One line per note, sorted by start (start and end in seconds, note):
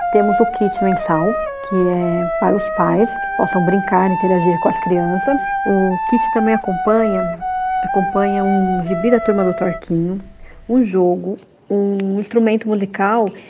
0.00 0.49 F5
0.50 0.74 F#5
0.75 0.99 F5
0.99 1.45 D#5
1.45 1.94 C#5
1.99 2.45 E5
2.45 2.94 D#5
2.97 3.94 G5
3.94 4.92 A5
4.93 5.90 G5
5.90 6.37 A5
6.37 6.61 G5
6.63 6.86 F#5
6.86 7.35 E5
7.39 7.87 F#5
7.87 8.10 G5
8.10 8.84 F#5
8.84 9.83 E5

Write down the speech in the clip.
Temos o kit mensal, que é para os pais que possam brincar, interagir com as crianças. O kit também acompanha acompanha um gibi da turma do Torquinho, um jogo, um instrumento musical